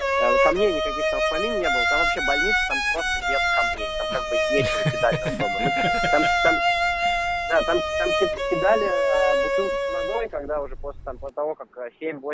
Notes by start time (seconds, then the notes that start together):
0.00 C#5
0.56 D#5
1.63 F5
2.16 F#5
2.70 G#5
2.98 F#5
3.21 F5
3.77 D#5
5.38 F5
7.54 D#5
8.37 C#5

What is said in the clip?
Э, камней никаких там в помине не было. Там вообще больница, там просто нет камней. Там как бы нечего кидать особо. Там, там, да, там, там кидали э, бутылки с водой, когда уже после там, того, как 7-8